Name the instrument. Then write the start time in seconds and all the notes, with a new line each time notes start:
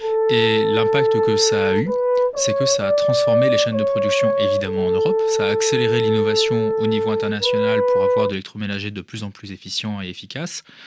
horn
0.00 A4
1.85 B4
2.33 C#5
2.79 D5
3.71 C#5
4.65 A4
7.40 B4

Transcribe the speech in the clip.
Et l'impact que ça a eu, c'est que ça a transformé les chaînes de production évidemment en Europe, ça a accéléré l'innovation au niveau international pour avoir de l'électroménager de plus en plus efficient et efficace,